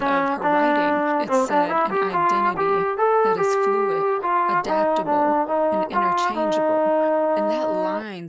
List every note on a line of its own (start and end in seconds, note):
0.00 0.40 C#4
0.42 1.27 D4
1.27 1.48 C4
1.49 1.68 D4
1.68 1.90 E4
1.90 2.11 G4
2.12 2.54 F4
2.56 2.97 G4
2.97 3.37 A4
3.37 4.21 G4
4.22 4.64 F4
4.67 5.05 D#4
5.05 5.47 D4
5.47 5.89 D#4
5.93 6.35 F4
6.35 8.03 D#4